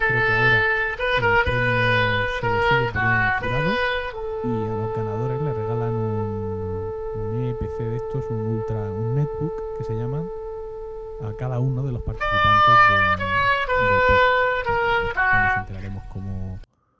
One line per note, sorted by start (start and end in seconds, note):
0.00 0.96 A4
0.98 1.21 B4
1.21 1.45 A#4
1.45 2.42 B4
2.42 2.91 A#4
2.94 3.41 F#4
3.41 4.13 B4
4.13 12.18 A4
12.20 13.17 D5
13.19 13.67 C#5
13.67 14.65 B4
14.65 15.14 A#4
15.15 15.64 F#4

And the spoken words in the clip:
Creo que ahora el premio se decide por un jurado y a los ganadores le regalan un, un EPC de estos, un ultra, un netbook que se llaman a cada uno de los participantes de, del podcast. O sea que bueno, ya nos enteraremos cómo,